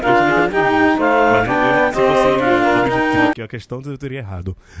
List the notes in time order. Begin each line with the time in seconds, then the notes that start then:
0.00 D4 F4 A#4 F5
0.28 G#4
0.48 D#4 G4 G5
0.97 A3 C5 F5
1.45 B3 D4 D5 G5
1.93 C4 G4 C5 D#5
2.38 D4 F4 F5
2.61 A#4
2.87 D#4 G5
3.13 D4